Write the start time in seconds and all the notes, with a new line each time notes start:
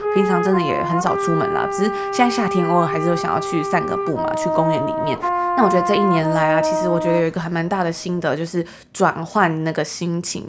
0.00 G#4
0.52 F4
1.06 G4
4.14 D#4
5.21 F4
6.21 D#4